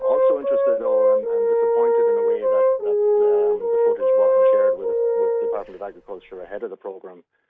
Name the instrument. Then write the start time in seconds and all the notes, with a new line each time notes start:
horn
0.00 C5
0.41 C#5
0.83 C5
1.22 A#4
2.41 C5
2.79 G#4
3.60 A#4
3.99 C5
4.82 A#4